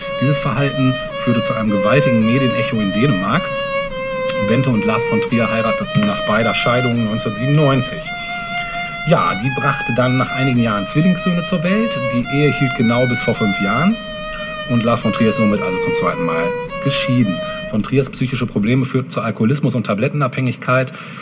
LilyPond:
\new Staff \with { instrumentName = "violin" } { \time 4/4 \tempo 4 = 108 cis''4 dis''4 cis''4 c''4 | cis''4 dis''4 cis''4 c''4~ | c''8 ais'4 cis''4 dis''4 f''8~ | f''8 dis''2 f''4.~ |
f''8 fis''8 gis''4 fis''8 f''8 dis''4~ | dis''4 cis''4 f''4 fis''4 | f''4 dis''2 cis''4 | ais'4 b'4 cis''4 dis''4 | }